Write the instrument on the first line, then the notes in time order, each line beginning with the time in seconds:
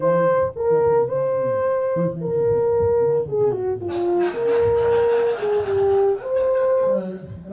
horn
0.00 C5
0.56 A#4
1.08 C5
2.20 A#4
3.28 G#4
3.51 F#4
3.80 F4
4.33 A#4
5.38 G#4
5.64 G4
6.21 C5